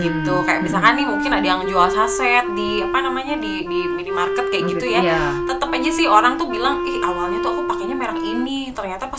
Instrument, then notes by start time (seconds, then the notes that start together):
clarinet
0.00 D#4
0.79 D4
1.60 G4
2.40 F4
3.22 D#4
3.62 F4
4.04 G4
4.82 F4
5.62 E4
6.46 F4
8.07 E4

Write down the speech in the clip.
gitu. Kayak misalkan nih mungkin ada yang jual saset di apa namanya di di minimarket kayak gitu ya. Iya. tetap aja sih orang tuh bilang ih awalnya tuh aku pakainya merek ini ternyata pas